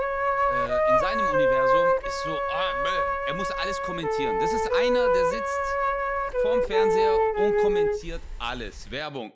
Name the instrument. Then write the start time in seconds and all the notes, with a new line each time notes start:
flute
0.00 C#5
0.68 D#5
1.00 C#5
1.32 C5
2.02 C#5
4.02 A4
4.69 B4
5.30 C#5
6.32 B4
6.71 A4
7.33 G#4